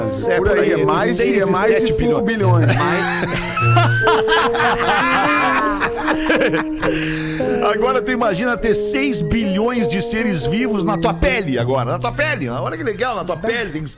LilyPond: \new Staff \with { instrumentName = "tuba" } { \time 4/4 \tempo 4 = 150 c'8 ais8 gis4 g8 f8 g4 | a4 ais4 ais,4 f4~ | f4 ais,4 a4 ais4~ | ais8 c'8 d'8 c'8 d'8 ais8 dis'4~ |
dis'4 dis4. gis4.~ | gis8 cis'4 gis2 cis'8 | b8 ais4 b8 ais8 gis8 e4 | fis4 b,2. | }